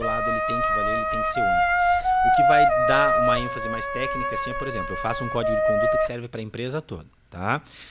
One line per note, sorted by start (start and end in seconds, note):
0.00 1.33 D#5
1.34 2.01 F5
2.02 2.35 F#5
2.35 2.69 F5
2.69 3.36 D#5
3.36 5.38 C#5
5.40 6.07 D#5